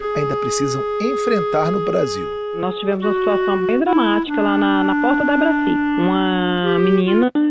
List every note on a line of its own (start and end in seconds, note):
0.00 2.97 G#4
2.99 3.82 F#4
3.82 4.25 E4
4.26 6.60 D4
6.62 7.03 G4
7.03 7.23 F4